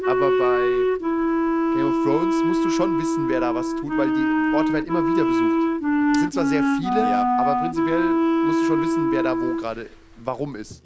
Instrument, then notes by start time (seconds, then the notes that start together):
clarinet
0.00 F#4
0.99 E4
3.86 D#4
4.86 E4
5.79 D4
6.32 C#4
6.80 B3
7.72 E4